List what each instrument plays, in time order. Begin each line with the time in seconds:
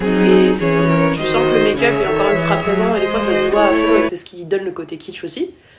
0.00 cello F#3, viola C4, violin D#4 G#4
0.58 cello E3, viola C#4, violin G#4 C#5
0.88 violin A#4
1.16 cello D#3, viola F#4, violin C5 D#5
1.73 cello C#3, viola G#4, violin C#5 E5
2.05 cello D#3, viola A4
2.32 cello E3, viola G#4
2.65 cello F#3
2.92 cello G#3, violin C5 D#5
3.25 viola F#4
3.53 cello A3, viola E4, violin C#5
3.83 violin B4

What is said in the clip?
Et tu sens que le make-up est encore ultra présent et des fois ça se voit à fond et c'est ce qui donne le côté kitsch aussi.